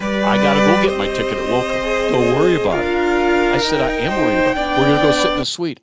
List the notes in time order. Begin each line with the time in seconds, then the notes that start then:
0.00 G3 G4 B4 D5
0.87 C4 C5 D#5
1.82 G#4
2.71 D4 F4 A#4 F5
3.62 D#4 G5
4.09 C5
4.54 B3 D4 D5